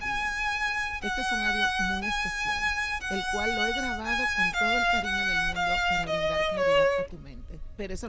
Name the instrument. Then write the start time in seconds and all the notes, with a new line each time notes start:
violin
0.00 G#5
1.01 F#5
2.01 G#5
3.00 F#5
4.05 G#5
4.53 F5
5.03 F#5
5.55 F5
6.06 D#5
6.57 C#5